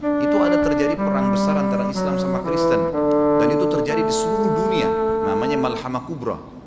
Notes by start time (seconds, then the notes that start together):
0.01 D4
0.97 G3
1.94 F#3
2.43 E3
2.91 D3
3.87 A3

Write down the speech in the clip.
itu ada terjadi perang besar antara Islam sama Kristen. Dan itu terjadi di seluruh dunia. Namanya Malhamah Kubra.